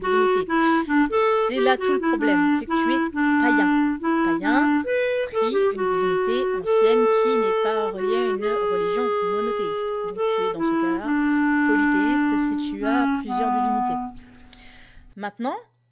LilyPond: \new Staff \with { instrumentName = "clarinet" } { \time 4/4 \tempo 4 = 136 fis'4 e'4 d'8 a'4 g'8 | fis'8 e'8 d'4 e'4 d'4~ | d'4 e'4 d'4 b'4 | a'8 g'8 fis'2 a'4~ |
a'2 fis'4 gis'4~ | gis'2. a'4 | e'4 d'2.~ | d'4 cis'4 b2 | }